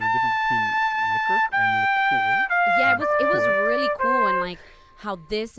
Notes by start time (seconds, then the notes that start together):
0.00 A5
1.51 G5
2.49 F5
3.00 D5
3.98 C5